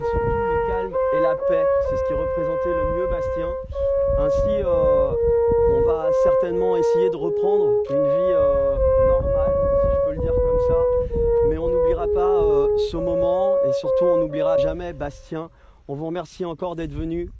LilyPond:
\new Staff \with { instrumentName = "horn" } { \time 4/4 \tempo 4 = 130 ais'2 c''4 cis''4 | c''1 | cis''2 c''4 ais'4~ | ais'4 c''4 ais'4. gis'8~ |
gis'4 cis''2 c''4 | cis''2 b'2 | ais'4 b'4 gis'2 | cis''2 c''4 cis''4 | }